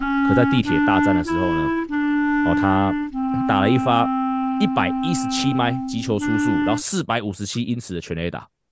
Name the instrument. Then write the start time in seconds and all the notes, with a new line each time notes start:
clarinet
0.00 C#4
0.64 D4
1.24 E4
1.88 D4
3.09 C4
6.18 D4